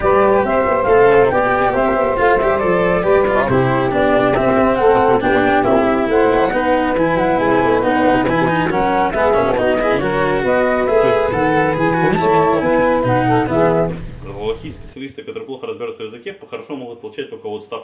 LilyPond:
<<
  \new Staff \with { instrumentName = "flute" } { \time 4/4 \tempo 4 = 138 d''4 e''4 f''4 g''4 | e''4 f''8 e''8 d''2 | c''4 d''4 e''4 fis''4 | g''4 e''4 fis''2 |
gis''8 fis''8 gis''4 fis''4 gis''4 | fis''4 e''4 dis''4 cis''4 | dis''4 e''4 fis''4 gis''4 | a''4 gis''4 fis''4 e''4 | }
  \new Staff \with { instrumentName = "saxophone" } { \time 4/4 b'4 c''2 d''4 | c''2. b'4 | g'2. a'4 | g'2 c''4 b'4~ |
b'1 | ais'4 gis'4 fis'8 gis'8 ais'4 | b'1 | cis''4 b'4. a'8 gis'4 | }
  \new Staff \with { instrumentName = "cello" } { \time 4/4 g'2 a'4 g'4~ | g'4 f'8 g'8 a'4 g'8 f'8 | e'4 d'4 c'2 | d'4 e'2 dis'4 |
e'2 dis'4 e'8 dis'8 | cis'4 b8 cis'8 dis'8 e'8 fis'4~ | fis'4 gis'4 a'4 gis'8 fis'8 | e'2 dis'4 b4 | }
  \new Staff \with { instrumentName = "tuba" } { \time 4/4 g4 c'8 b8 a4 b4 | c'8 b8 a8 g8 f4 g4 | c4 b4 c'4 a4 | b4 c'4 a4 b4 |
e8 fis8 gis8 a8 b4 e4 | fis4 gis8 ais8 b4 fis4 | b4 a4 dis4 e4 | a4 b4 b,4 e4 | }
>>